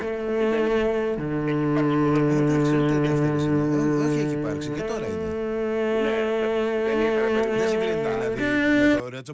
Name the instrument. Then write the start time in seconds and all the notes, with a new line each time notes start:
cello
0.00 A3
1.17 D3
4.77 A3
8.39 D4